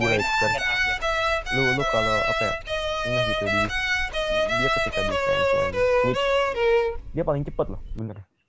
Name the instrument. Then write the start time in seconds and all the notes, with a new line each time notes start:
violin
0.00 G5
0.18 A5
0.58 F#5
1.01 E5
1.45 F#5
1.79 E5
2.67 D#5
3.46 E5
3.69 F#5
4.13 D#5
4.48 E5
4.92 D#5
5.10 C#5
5.73 B4
6.13 C#5
6.54 A#4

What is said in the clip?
poin Lakers akhir-akhir. Lu lu kalau apa ya enggak gitu di dia ketika defense when switch dia paling cepat loh bener.